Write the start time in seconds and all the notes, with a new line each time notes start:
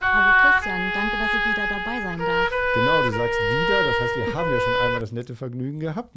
0.01 F#4
0.61 G#4
2.19 A#4
2.50 B4
3.11 A#4
4.38 B4